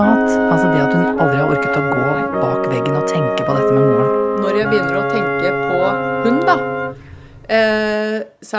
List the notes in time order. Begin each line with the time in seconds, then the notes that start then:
0.00 C4 D#4 G#4 F#5
1.13 C#4 F5
2.31 F#3 A#4 D#5
3.47 G#3 C4 G#4
4.61 C#3 C#4 F5
5.79 C4